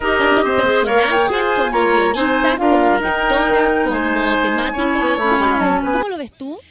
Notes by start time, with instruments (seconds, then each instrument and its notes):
0.00 bassoon D#4, clarinet G4, oboe A#4, flute D#5
0.22 bassoon D4
0.43 bassoon C4, oboe C5
0.64 clarinet G#4
0.84 bassoon A#3, clarinet A#4, oboe C#5, flute F5
1.10 flute G5
1.26 bassoon F4, clarinet G#4, oboe C5, flute G#5
1.71 bassoon A#3, clarinet F4, oboe C#5, flute A#5
2.14 bassoon C4, clarinet D#4, oboe C5, flute G#5
2.56 bassoon D4, clarinet F4, oboe A#4, flute F5
3.00 bassoon D#4, clarinet D#4, flute G5
3.46 bassoon D#3
3.88 bassoon G#3, oboe C5, flute G#5
4.72 bassoon C#4, clarinet E4, oboe C#5
5.00 bassoon B3
5.17 bassoon A3, clarinet C#4, flute B5
5.39 bassoon G#3
5.59 bassoon F#3, flute A5
5.82 bassoon B3, oboe B4, flute G#5